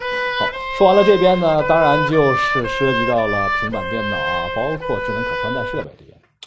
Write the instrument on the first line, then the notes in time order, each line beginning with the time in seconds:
oboe
0.00 B4
0.52 C5
1.59 B4
2.11 D5
2.63 C5
3.16 D5
3.72 C5
4.80 B4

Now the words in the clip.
好，说完了这边呢，当然就是涉及到了平板电脑啊，包括智能可穿戴设备这边。